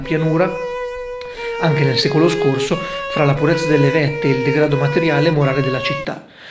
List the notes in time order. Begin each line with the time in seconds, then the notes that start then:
0.03 B4
1.35 A#4
2.02 G#4
2.71 C#5
3.35 B4
4.06 A#4
4.69 B4
5.40 C#5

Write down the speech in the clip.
pianura anche nel secolo scorso, fra la purezza delle vette e il degrado materiale e morale della città.